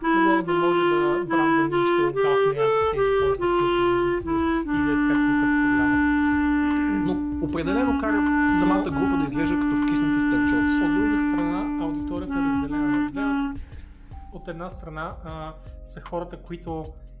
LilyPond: \new Staff \with { instrumentName = "clarinet" } { \time 4/4 \tempo 4 = 142 e'4 f'2 e'4 | f'4 g'4 a'4 g'4 | f'2 e'4 d'4~ | d'1~ |
d'2 cis'4 d'4~ | d'4 cis'4 d'2~ | d'1~ | d'4 cis'4 d'4 cis'4 | }